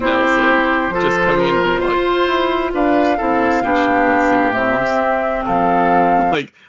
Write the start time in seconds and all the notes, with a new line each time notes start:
0.00 C4 E4 G4 C5
0.89 F3 F4 A4
1.37 A#4
1.80 F4 C5
2.27 E4
2.73 D4 B4 F5
3.17 C4 E4 A4
3.63 B3 D4 G4
4.52 C4 E5
5.45 F3 A4 F5